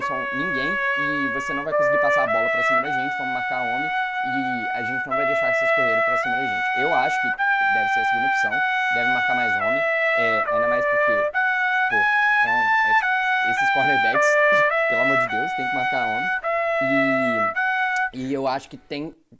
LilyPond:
\new Staff \with { instrumentName = "trumpet" } { \time 4/4 \tempo 4 = 106 cis''2. d''4 | e''4 fis''2.~ | fis''4 e''2 fis''4~ | fis''4 g''2 fis''4~ |
fis''4 e''4. d''4. | fis''4 gis''4 a''4 fis''4 | g''4 d''4 e''4 fis''4~ | fis''4 e''2 fis''4 | }